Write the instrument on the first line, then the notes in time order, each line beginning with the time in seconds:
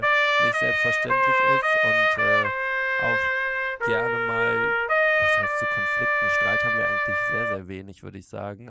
trumpet
0.02 D5
0.53 D#5
1.09 C5
1.62 D#5
2.17 D5
2.44 C5
3.80 A#4
4.88 D#5
5.42 D5